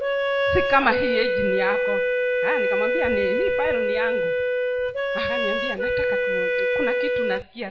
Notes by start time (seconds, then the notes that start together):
0.00 C#5
0.87 B4
4.94 C#5
5.77 B4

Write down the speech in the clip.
si kama hii age ni yako. Ah, nikamwambia ni hii file ni yangu akaniambia nataka tu kuna kitu nasikia